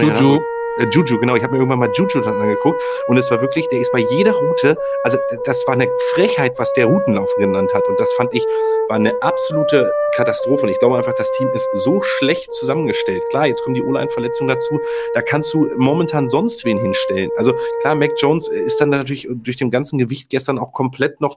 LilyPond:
\new Staff \with { instrumentName = "horn" } { \time 4/4 \tempo 4 = 101 ais'2. b'4~ | b'4 cis''4 b'2 | cis''4 b'2 cis''4 | b'2 a'4 b'8 c''8 |
d''4. c''2~ c''8~ | c''4 ais'2.~ | ais'1 | c''4 ais'2 a'4 | }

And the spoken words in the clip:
Juju äh, Juju, genau. Ich habe mir irgendwann mal Juju dann angeguckt und es war wirklich, der ist bei jeder Route, also das war eine Frechheit, was der Routenlaufen genannt hat und das fand ich, war eine absolute Katastrophe und ich glaube einfach, das Team ist so schlecht zusammengestellt. Klar, jetzt kommen die O-Line-Verletzungen dazu, da kannst du momentan sonst wen hinstellen. Also klar, Mac Jones ist dann natürlich durch dem ganzen Gewicht gestern auch komplett noch